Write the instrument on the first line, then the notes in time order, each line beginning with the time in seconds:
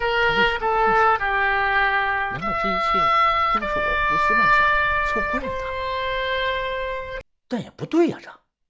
oboe
0.00 A#4
0.60 A4
1.19 G4
2.41 E5
3.61 D5
5.42 C5